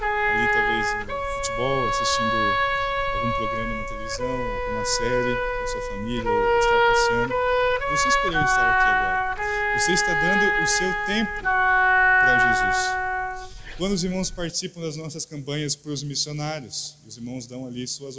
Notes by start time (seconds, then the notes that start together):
0.00 G#4
1.08 C#5
4.18 B4
6.24 A#4
7.29 B4
7.80 C#5
8.32 F#4
9.37 G#4
11.43 F#4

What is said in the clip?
ali talvez o futebol, assistindo algum programa na televisão, alguma série com a sua família ou estar passeando. Você escolheu estar aqui agora. Você está dando o seu tempo para Jesus. Quando os irmãos participam das nossas campanhas para os missionários, os irmãos dão ali suas